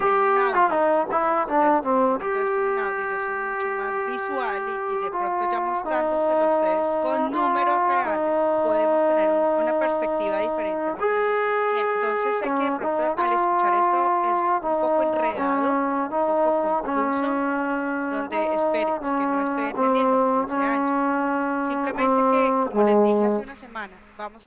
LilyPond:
\new Staff \with { instrumentName = "trombone" } { \time 4/4 \tempo 4 = 82 g'8. f'16 dis'8 e'8 d'8 c'8 g'4~ | g'2. f'4 | dis'2 f'4 dis'4~ | dis'2. gis'4~ |
gis'4 cis'8 dis'8 f'2 | dis'4 cis'4 dis'4 cis'4~ | cis'4 dis'4 cis'4 c'4 | cis'2 c'4 gis4 | }